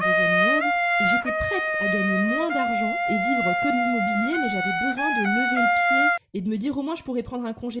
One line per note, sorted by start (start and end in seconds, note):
0.00 0.60 D#5
0.60 1.22 F5
1.25 2.49 D#5
2.49 4.32 F5
4.32 4.94 F#5
4.96 5.25 G#5
5.25 5.56 F#5
5.56 6.18 F5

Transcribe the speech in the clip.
deuxième immeuble. Et j'étais prête à gagner moins d'argent et vivre que de l'immobilier, mais j'avais besoin de lever le pied et de me dire, au moins, je pourrais prendre un congé